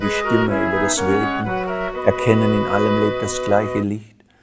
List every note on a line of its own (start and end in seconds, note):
0.00 0.46 G#3
0.00 0.24 G#4
0.00 0.23 B4
0.00 0.45 D#5
0.24 0.48 F#4
0.24 0.48 A#4
0.46 0.70 C#4
0.46 0.73 E4
0.46 0.96 G#4
0.46 0.96 E5
0.70 0.94 B3
0.70 0.95 D#4
0.95 1.20 A#3
0.95 1.44 C#4
0.95 1.44 C#5
0.95 1.68 F#5
1.20 1.44 G#3
1.44 1.92 F#3
1.44 3.83 F#4
1.44 1.66 B4
1.66 1.90 A#4
1.66 1.92 E5
1.92 3.83 B3
1.92 3.83 B4
1.92 3.83 D#5